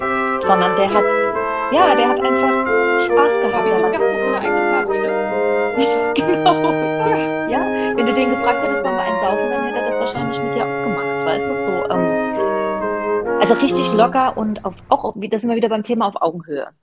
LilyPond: <<
  \new Staff \with { instrumentName = "trumpet" } { \time 4/4 \tempo 4 = 136 e''4 d''4 e''4 c''4 | d''4 e''4 f''4 d''4~ | d''4 dis''4 f''4 dis''8 f''8~ | f''2 g''2~ |
g''4 gis''4 f''2 | ais''4 gis''4. fis''8 f''4~ | f''2. dis''4 | cis''4 c''4 ais'4 gis'4 | }
  \new Staff \with { instrumentName = "horn" } { \time 4/4 c''2 b'4 a'4 | g'2 f'4. g'8 | a'4 ais'4 f'4 ais'4 | c''4 ais'2.~ |
ais'4 gis'2 cis''4~ | cis''2 c''4 gis'4~ | gis'1 | ais'4 gis'4 f'2 | }
  \new Staff \with { instrumentName = "trombone" } { \time 4/4 g'4 a'4 e'2 | d'4 c'2 ais4 | a4 ais8 c'8 d'4 dis'4~ | dis'4 d'4 dis'2~ |
dis'2 cis'2 | fis'8 f'8 dis'8 cis'8 dis'4 cis'4~ | cis'2. dis'4~ | dis'2 cis'4 c'4 | }
  \new Staff \with { instrumentName = "tuba" } { \time 4/4 c'4 fis4 gis4 a4 | b4 c'4 a4 ais4 | fis4 g4 gis4 g4 | gis4 ais4 dis2 |
dis'4 c'4 cis'8 c'8 ais8 gis8 | fis4 gis2 cis4~ | cis2 cis'4 c'4 | g4 gis4 ais4 f4 | }
>>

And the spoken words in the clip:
sondern der hat, ja, der hat einfach Spaß Aber gehabt. wie Der so ein Gast auf seiner eigenen Party, ne? Ja, genau. Ja, Ja. ja. Wenn du den gefragt hättest, wollen wir einen saufen, dann hätte er das wahrscheinlich mit dir auch gemacht, weißt du, so. Ähm, also richtig locker und auf, auch, da sind wir wieder beim Thema auf Augenhöhe.